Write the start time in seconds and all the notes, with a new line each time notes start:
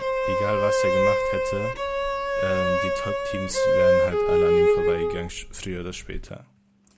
0.00 C5
1.76 C#5
3.53 C5
4.10 G#4